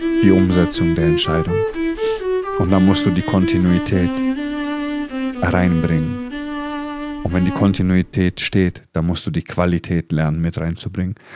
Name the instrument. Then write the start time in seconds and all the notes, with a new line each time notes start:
viola
0.00 E4
0.49 D4
0.74 E4
0.98 F4
1.23 G4
1.48 A4
1.74 E4
1.97 A4
2.20 F#4
2.43 G4
2.69 D4
3.19 D#4
3.40 E4
3.66 D4
3.91 C4
4.35 D4
5.09 C4
5.34 B3
6.31 D4
7.30 C#4